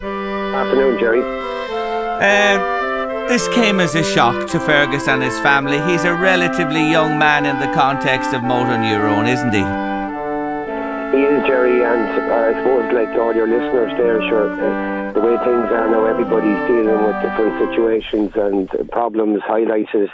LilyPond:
<<
  \new Staff \with { instrumentName = "flute" } { \time 4/4 \tempo 4 = 107 d''2 e''4 f''4 | g''8 f''8 e''4 d''2 | c''2 d''4 e''4 | fis''4 g''4 a''4 g''4 |
fis''4 g''4 fis''4 e''4~ | e''1 | fis''8 e''8 d''4 b'4 e''4 | c''4 d''2 c''4 | }
  \new Staff \with { instrumentName = "oboe" } { \time 4/4 b'2 c''2 | d''4. c''4. b'4 | g'4 a'4 g'2 | a'4 b'4 g'4 a'4~ |
a'4 b'4 a'2~ | a'1~ | a'2 g'4 e'4~ | e'4 a'4 g'2 | }
  \new Staff \with { instrumentName = "clarinet" } { \time 4/4 g'2. a'4 | g'4. a'16 ais'16 a'4 g'8 f'8 | e'2 d'4 c'4~ | c'4 d'4 c'8 d'8 e'4 |
d'2. cis'4~ | cis'1 | d'8 cis'8 d'2 b4 | c'2 b4 e'4 | }
  \new Staff \with { instrumentName = "bassoon" } { \time 4/4 g2 c'8 b8 a4 | b4 c'4 f4 g4 | c4 a4 b4 c'4 | a4 b4 c'4 cis'4 |
d'4 g4 d4 a4~ | a1 | d4 fis4 g4 gis4 | a8 e8 f8 d8 g4 c4 | }
>>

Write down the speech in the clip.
Afternoon, Jerry. Um, this came as a shock to Fergus and his family. He's a relatively young man in the context of motor neurone, isn't he? He is, Jerry, and uh, I suppose, like all your listeners there, sure, uh, the way things are now, everybody's dealing with different situations and problems highlighted.